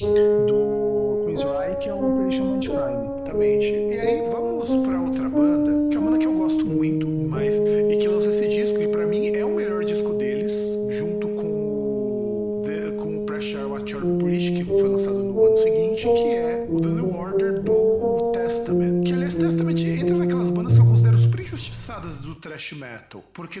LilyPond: \new Staff \with { instrumentName = "tuba" } { \time 4/4 \tempo 4 = 90 gis2 cis'4 c'4 | cis'4 gis4 ais4 c'4 | d'4 dis'4 dis4 gis4~ | gis1~ |
gis1~ | gis4 f4 g4 a4 | ais4 e8 fis8 g8 a8 ais4 | f4 e4 f4 ais,4 | }